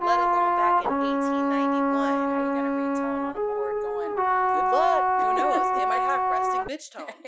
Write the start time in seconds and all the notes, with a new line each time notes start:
0.00 F4
0.88 C#4
3.35 G#4
4.16 F#4